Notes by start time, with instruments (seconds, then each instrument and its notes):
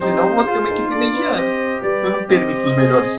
0.00 tuba C4, trombone D#4, horn G4, trumpet C5
0.44 tuba F4, trombone F4, horn G#4
0.70 tuba D#4
0.90 tuba D4, horn A4, trumpet D5
1.13 horn B4
1.34 tuba C4, trombone G4, horn C5, trumpet D#5
1.81 tuba G3, horn B4, trumpet D5
2.27 tuba C4, horn C5, trumpet D#5
2.78 trombone G#4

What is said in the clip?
senão eu vou ter uma equipe mediana. Se eu não permito os melhores